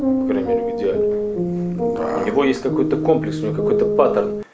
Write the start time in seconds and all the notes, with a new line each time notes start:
0.00 C4
0.45 A#3
0.91 G#3
1.35 F3
1.78 A#3
2.66 D#3
3.57 G#3